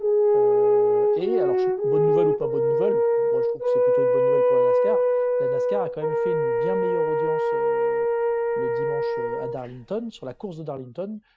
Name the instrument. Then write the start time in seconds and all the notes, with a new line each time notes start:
horn
0.00 G#4
1.19 F#4
1.78 G#4
2.41 A#4
3.60 B4
6.00 A#4